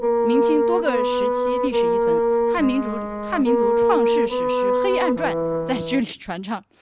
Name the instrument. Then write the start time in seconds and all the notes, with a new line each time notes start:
bassoon
0.00 A#3
0.83 B3
1.71 A#3
2.58 G#3
3.44 A#3
4.28 B3
5.15 E3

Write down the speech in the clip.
明清多个时期历史遗存，汉民族汉民族创世史诗《黑暗传》在这里传唱。